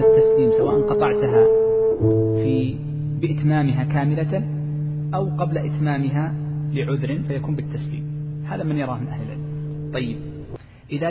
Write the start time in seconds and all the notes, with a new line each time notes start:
0.00 A3
0.67 G#3
1.30 A3
1.99 A2
2.64 D3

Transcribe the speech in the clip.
التسليم سواء قطعتها في بإتمامها كاملة أو قبل إتمامها لعذر فيكون بالتسليم. هذا من يراه من أهل العلم. طيب إذا